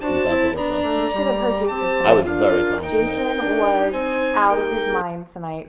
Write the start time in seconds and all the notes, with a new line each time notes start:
0.00 D4 F#4 C5 A5
0.27 C4 E4
0.54 B3 D4 D5 A#5
0.82 A3
1.12 G3 G4
1.67 C4 C5 A5
2.22 D4 F4 A#4 F5
2.80 D#4 G5
3.38 D4
3.90 C4 C5 G#5
4.48 A#3 G4 G5
4.77 G#4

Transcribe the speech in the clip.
Beep out the whole thing. You should have heard Jason tonight. I was very calm. tonight. Jason was out of his mind tonight.